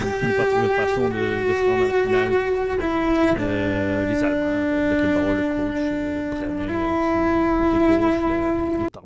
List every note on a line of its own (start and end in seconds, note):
0.00 1.11 G4
1.11 2.78 F#4
2.80 3.36 E4
3.37 6.68 D4
6.68 8.88 E4